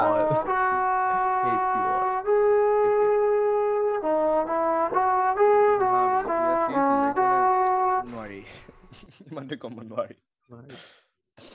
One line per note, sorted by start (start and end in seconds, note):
0.00 0.45 D#4
0.46 2.24 F#4
2.24 4.02 G#4
4.02 4.46 D#4
4.46 4.91 E4
4.93 5.36 F#4
5.36 5.79 G#4
5.79 6.24 F#4
6.27 6.71 E4
6.71 7.16 C#4
7.16 8.05 F#4